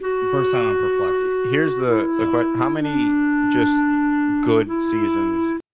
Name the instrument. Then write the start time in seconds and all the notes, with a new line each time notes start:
clarinet
0.00 F#4
1.87 E4
2.80 D4
4.65 E4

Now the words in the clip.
first time I'm perplexed. Here's the, So- the question. How many just good seasons